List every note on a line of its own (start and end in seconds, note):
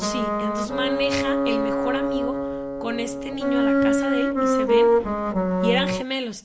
0.00 0.67 G#3
0.68 3.35 C#3
3.38 4.34 C#4
4.34 4.67 C4
4.67 5.00 A#3
5.04 5.33 G#3
5.33 6.00 F#3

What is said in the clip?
Sí. Entonces maneja el mejor amigo con este niño a la casa de él y se ven y eran gemelos.